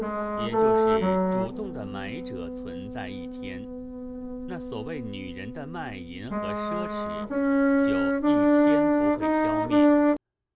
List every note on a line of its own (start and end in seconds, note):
0.00 0.48 G#3
0.51 0.99 A3
1.00 1.48 F#3
1.48 6.30 B3
6.30 7.27 G#3
7.29 8.21 C#4
8.21 9.18 D4
9.20 9.68 D#4
9.69 10.17 D4